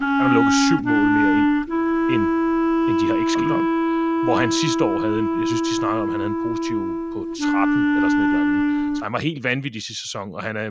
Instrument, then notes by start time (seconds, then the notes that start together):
clarinet
0.00 C#4
0.83 D4
1.66 E4
7.39 D4